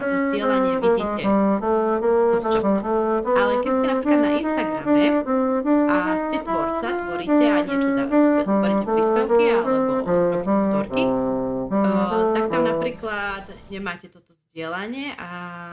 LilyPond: \new Staff \with { instrumentName = "bassoon" } { \time 4/4 \tempo 4 = 149 cis'4 c'4 ais8 gis8 g4 | a4 ais4 a8 g8 a4 | b4 c'4 d'4 dis'4 | d'4 c'4 d'4 dis'4 |
e'4 f'4 d'4 cis'4 | d'4 g4 a4 ais4 | c'4 f4 g4 c4~ | c4 g4 a4 e4 | }